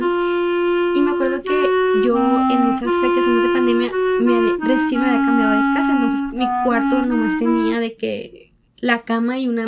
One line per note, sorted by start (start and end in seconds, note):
0.00 1.41 F4
1.44 2.10 F#4
2.10 2.81 C4
2.84 3.89 F4
3.89 4.23 F#4
4.23 4.58 F4
4.58 4.91 D#4
4.91 6.32 C#4
6.36 6.70 B3
6.70 7.06 C#4
7.07 7.42 D#4
7.42 7.75 E4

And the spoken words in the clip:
¿no? Y me acuerdo que yo en esas fechas antes de pandemia me había- recién me había cambiado de casa, entonces mi cuarto nomás tenía de que la cama y una